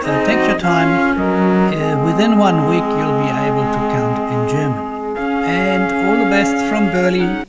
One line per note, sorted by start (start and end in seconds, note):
0.00 0.58 C4
0.00 0.57 D#4
0.00 0.27 G#4
0.00 0.60 D#5
0.27 0.56 F#4
0.59 1.73 C#4
0.59 1.16 C#4
0.59 1.16 F4
0.59 1.16 F5
1.16 1.73 F#3
1.16 1.73 A#4
1.16 5.14 D#5
1.73 5.16 G#3
1.73 5.18 C4
1.73 7.44 G#4
5.14 7.44 C#4
5.14 7.14 C#4
5.14 7.14 F5
7.14 7.43 D#4
7.14 7.44 F#5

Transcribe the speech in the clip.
uh, take your time. Uh, within one week, you'll be able to count in German. And all the best from Burley,